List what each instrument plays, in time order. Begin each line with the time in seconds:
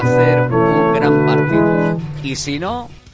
0.00 tuba B2, trombone B3, horn D4, trumpet B4
0.48 tuba E3, trombone A3, horn C#4, trumpet C#5
0.99 tuba D3, horn F#4, trumpet B4
1.47 tuba E3, trombone G#3, horn E4
1.71 horn D4